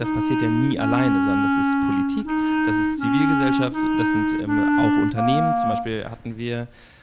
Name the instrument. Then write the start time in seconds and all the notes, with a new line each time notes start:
clarinet
0.00 D#4
0.76 C#4
2.24 D#4
2.97 C#4
3.70 D#4
4.44 D4
5.13 A#3